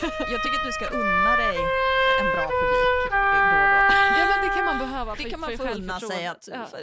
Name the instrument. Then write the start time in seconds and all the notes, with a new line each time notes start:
oboe
0.00 D#5
0.91 D5
1.54 C5
2.48 B4
3.10 G4